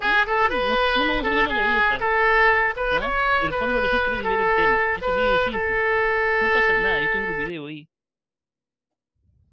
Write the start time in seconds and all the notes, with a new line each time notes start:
0.00 G#4
0.26 A4
0.49 B4
1.22 A4
1.49 G#4
1.99 A4
2.76 B4
3.00 C#5
3.50 B4
4.23 A4
5.01 B4
5.52 A4